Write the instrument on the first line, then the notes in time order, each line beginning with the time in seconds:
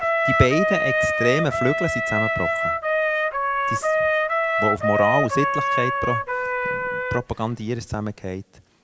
trumpet
0.00 E5
0.50 D#5
1.50 E5
2.82 D#5
3.32 C#5
3.82 D#5
4.29 E5
4.80 D#5
5.29 C#5
6.26 B4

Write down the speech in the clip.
Die beiden extremen Flügel sind zusammengebrochen. Die die auf Moral und Sittlichkeit propagandieren, zusammengeht.